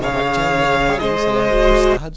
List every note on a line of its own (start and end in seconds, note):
0.00 0.98 C#3
0.00 1.49 G#4
0.00 1.00 C#5
0.00 0.99 F5
0.99 1.97 G#3
0.99 1.97 C5
0.99 1.97 D#5
1.49 1.97 F#4